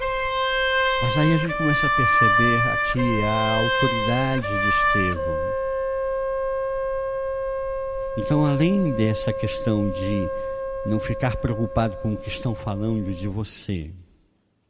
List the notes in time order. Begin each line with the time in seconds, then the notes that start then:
0.00 C5
1.48 D5
2.97 C5
4.41 D5
5.15 C5